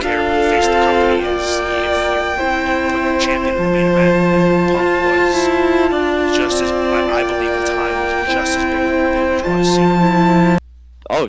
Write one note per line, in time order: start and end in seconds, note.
0.00 0.59 D4
0.00 2.36 F4
0.00 1.21 A4
0.00 1.17 F5
0.61 1.19 C4
1.17 2.37 A#3
1.17 3.52 G5
1.23 2.37 D5
2.37 3.57 C4
2.37 3.55 E4
2.37 5.90 C5
3.55 4.75 F3
3.55 8.25 F4
3.55 7.10 A5
4.75 5.32 F4
5.32 5.91 E4
5.90 6.49 D4
5.90 8.25 D5
6.49 7.08 C4
7.10 8.26 A#3
7.10 9.43 G5
8.25 9.44 C4
8.25 9.44 E4
8.25 10.58 C5
9.43 10.58 F3
9.43 10.00 F4
9.43 10.58 A5
10.00 10.58 E4